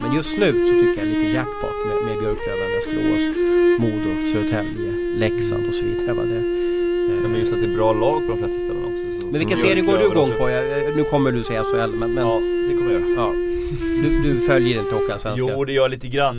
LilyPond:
\new Staff \with { instrumentName = "viola" } { \time 4/4 \tempo 4 = 126 d'8 dis'8 f'4 dis'4 gis'4~ | gis'4 ais'4 dis'4 f'4 | dis'2 f'2~ | f'1~ |
f'1 | e'4 a'2. | g'4 f'2.~ | f'4 e'4 f'4 g'4 | }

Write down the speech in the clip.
Men just nu så tycker jag lite jackpot med, med Björklöven, Västerås, Modo, Södertälje, Leksand och så vidare. Va? Det, Ja, men just att det är bra lag på de flesta ställen också. Så. Men vilka serier går du igång på? Jag, nu kommer du säga SHL men, men Ja det kommer jag göra. Ja. Du, du följer inte Hockeyallsvenskan? Jo det gör jag lite grann.